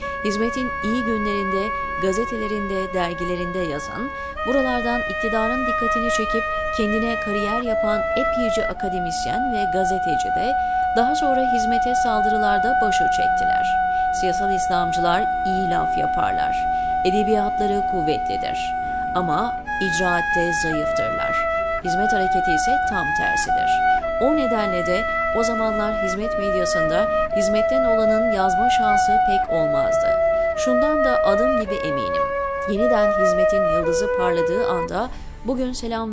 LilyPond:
\new Staff \with { instrumentName = "flute" } { \time 4/4 \tempo 4 = 55 cis''1 | dis''2. e''4 | fis''1~ | fis''1~ |
fis''2 gis''4 e''4 | fis''4 gis''8 fis''8 e''2 | dis''4 e''4 fis''4 e''4 | dis''4 cis''4 dis''4 b'4 | }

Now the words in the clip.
Hizmetin iyi günlerinde, gazetelerinde, dergilerinde yazan, buralardan iktidarın dikkatini çekip kendine kariyer yapan epeyce akademisyen ve gazeteci de daha sonra hizmete saldırılarda başı çektiler. Siyasal İslamcılar iyi laf yaparlar. Edebiyatları kuvvetlidir. Ama icraatte zayıftırlar. Hizmet hareketi ise tam tersidir. O nedenle de o zamanlar hizmet medyasında hizmetten olanın yazma şansı pek olmazdı. Şundan da adım gibi eminim. Yeniden hizmetin yıldızı parladığı anda bugün selam